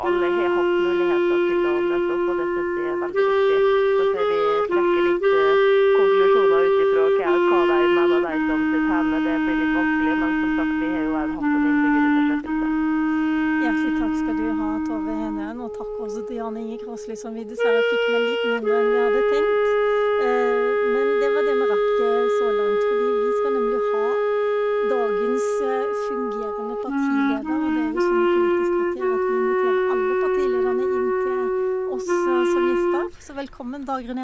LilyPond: \new Staff \with { instrumentName = "clarinet" } { \time 4/4 \tempo 4 = 58 f'2. g'4 | gis'8 f'8 g'2 f'4 | dis'2. d'4 | dis'2. gis'4~ |
gis'4 ais'4 gis'2~ | gis'1~ | gis'2 cis'8 dis'8 f'4 | fis'2. f'4 | }